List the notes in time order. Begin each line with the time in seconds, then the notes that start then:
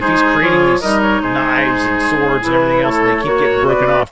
0.00 G#3 D#4 G#4 C5
0.40 F3 F4 C#5
0.81 G3 D#4 A#4 D#5
1.01 C#5
1.21 G#3 G#4 C5
2.40 E3 E4 B4
2.82 A3 A4 C#5
3.24 A#3 F#4 C#5
3.66 B3 B4 D5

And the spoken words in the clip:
if he's creating these knives and swords and everything else, and they keep getting broken off,